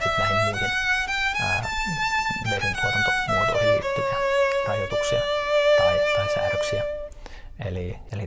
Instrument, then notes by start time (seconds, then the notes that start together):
violin
0.00 E5
0.53 F#5
1.07 G5
1.34 G#5
1.63 A5
2.44 G5
2.60 G#5
2.74 F#5
3.28 E5
3.53 D5
3.82 C#5
4.90 D5